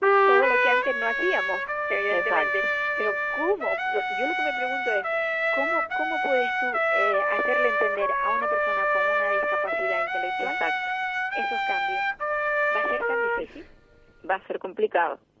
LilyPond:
\new Staff \with { instrumentName = "trumpet" } { \time 4/4 \tempo 4 = 143 g'4 b'4 cis''2 | d''1~ | d''8 e''8 fis''2. | e''2 fis''2 |
e''4 d''2 cis''4 | d''2. e''4 | fis''2. g''4~ | g''4 d''2 ais'4 | }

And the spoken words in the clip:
todo lo que antes no hacíamos, evidentemente. Exacto. Pero ¿cómo? Yo lo que me pregunto es, ¿cómo, cómo puedes tú eh, hacerle entender a una persona con una discapacidad intelectual Exacto, esos cambios? ¿Va a ser tan difícil? va a ser complicado,